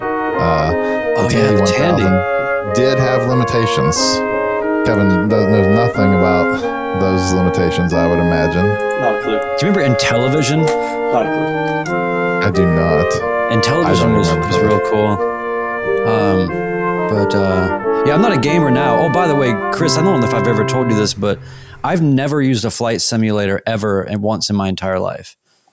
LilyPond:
<<
  \new Staff \with { instrumentName = "trumpet" } { \time 4/4 \tempo 4 = 91 dis''2. f''4 | dis''4 cis''4 c''4 ais'4 | dis''4 f''4 g''2 | gis''2 f''2~ |
f''4 g''4 f''4 dis''4 | d''4 c''2 d''4~ | d''4 c''4 ais'4 a'4 | d''2 c''2 | }
  \new Staff \with { instrumentName = "horn" } { \time 4/4 ais'4 gis'8 ais'8 c''4 cis''4 | c''4 ais'4 gis'2 | g'4 gis'4 ais'2 | gis'4 c''4 cis''2 |
ais'2 a'4 ais'8 c''8 | d''8 ais'8 a'4 c''4 ais'4~ | ais'4 a'4. g'16 f'16 e'4 | a'4 g'2. | }
  \new Staff \with { instrumentName = "trombone" } { \time 4/4 fis'8 f'8 dis'4 gis'2~ | gis'8 g'8 f'4 dis'2 | ais4 c'4 cis'2 | dis'4 gis'2. |
d'4 dis'8 d'8 c'4 g'4 | f'1 | ais4 f'8. dis'16 d'8 e'16 d'16 cis'4 | d'4. e'16 f'16 e'2 | }
  \new Staff \with { instrumentName = "tuba" } { \time 4/4 dis'8 cis'8 c'8 ais8 gis4 cis'4 | gis4 ais4 c'8 cis'8 dis'4 | cis'4 c'4 ais2 | c'4 gis4 cis'2 |
ais4 dis4 f4 g8 a8 | ais4 f4 a4 ais4 | g8 dis8 f4 g4 a8 g8 | f4 g4 c2 | }
>>